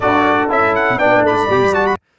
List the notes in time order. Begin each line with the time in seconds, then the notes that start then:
0.00 D4 F#4 A4 D5
0.49 C#4 E4 E5
0.75 F#5
0.98 B3 D4 D5 G5
1.21 A3 B5
1.48 G3 G4
1.73 F#4 A5
1.86 B5